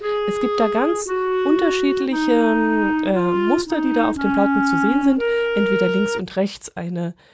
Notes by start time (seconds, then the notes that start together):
0.00 G#4
1.05 F#4
2.08 D#4
3.12 F4
3.65 D#4
4.14 C#4
5.17 A#4